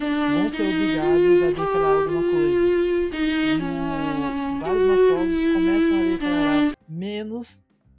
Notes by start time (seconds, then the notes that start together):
0.00 D4
0.52 D#4
1.01 F4
1.57 G4
2.07 F4
3.12 D#4
3.59 C#4
4.65 F#4
5.16 E4
6.20 D4